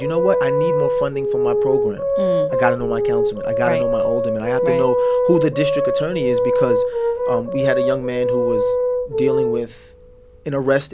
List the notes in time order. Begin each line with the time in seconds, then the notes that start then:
0.00 B4
1.11 G#4
1.95 C#5
2.49 C5
2.78 G#4
3.34 C#5
4.42 B4
5.52 C#5
6.09 B4
6.92 A#4
7.16 B4
7.44 C#5
8.01 B4
9.10 A4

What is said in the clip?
you know what? I need more funding for my program. I got to know my councilman. I got to Mm. Right. know my alderman. I have to Right. know who the district attorney is because um, we had a young man who was dealing with an arrest